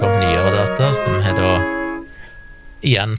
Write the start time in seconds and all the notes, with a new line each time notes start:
0.00 A#3 A#4 C#5 F5
0.23 G#3
0.40 F#3 D#5
0.81 G#3 G#4 C5
1.01 F#4
1.20 C#3 E4 G#4 C#5